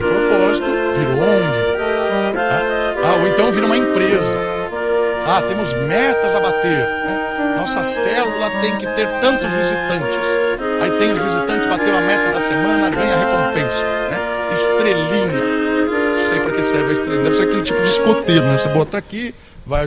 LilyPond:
<<
  \new Staff \with { instrumentName = "clarinet" } { \time 4/4 \tempo 4 = 102 ais'4 c''4 d''4 dis''4 | f''8 dis''8 d''4 dis''2 | d''2 g''2~ | g''4. gis''8 ais''4 gis''8 g''8 |
gis''4 cis''4 dis''4 f''8 fis''8 | gis''4 g''4 f''4 dis''4 | d''2 c''4 ais'4~ | ais'4 gis'4 cis''4 dis''4 | }
  \new Staff \with { instrumentName = "clarinet" } { \time 4/4 f'2 ais'2 | c''4 g'2 a'4 | ais'1~ | ais'4 c''4 cis''4 c''4~ |
c''4 ais'4 gis'2 | ais'2 c''2 | ais'2 gis'2 | g'4 gis'4 ais'4 c''4 | }
  \new Staff \with { instrumentName = "cello" } { \time 4/4 d'4 f'2 g'4 | f'2 dis'4 f'4~ | f'2 dis'2~ | dis'1 |
f'2 dis'4 cis'8 dis'8 | f'4 dis'4 c'4 f'4~ | f'2 dis'4 f'4 | dis'2 f'8 cis'8 gis'4 | }
  \new Staff \with { instrumentName = "bassoon" } { \time 4/4 ais4 a4 ais4 a8 g8 | a4 b4 c'4 f4 | ais4 ais,4 dis2 | dis'8 d'8 c'8 ais8 gis8 g8 gis4 |
f4 ais4 c'4 cis'4 | d'4 dis'4 a2 | ais2 c'4 d'4 | dis'4 c'4 ais4 gis4 | }
>>